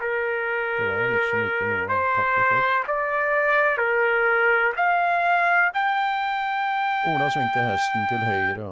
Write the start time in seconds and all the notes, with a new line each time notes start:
0.00 A#4
1.88 C5
2.87 D5
3.77 A#4
4.76 F5
5.73 G5